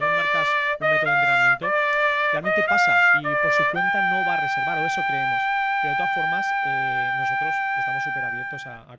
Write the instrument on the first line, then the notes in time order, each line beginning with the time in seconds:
trumpet
0.00 D5
0.81 D#5
1.05 F5
1.62 D5
2.43 D#5
2.67 F5
3.23 D5
3.74 G5